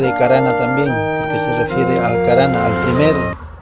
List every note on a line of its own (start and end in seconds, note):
0.00 0.83 A#3
0.00 0.87 D4
0.00 2.50 A#4
0.00 0.85 F5
0.85 1.69 D#3
0.85 1.27 D#4
0.85 1.68 G5
1.27 1.66 D4
1.66 3.33 F3
1.66 2.08 C4
1.66 2.94 F5
2.09 2.51 A#3
2.50 3.33 C4
2.50 3.33 A4
2.94 3.33 D#5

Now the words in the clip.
de Karana también, porque se refiere al Karana, al primer,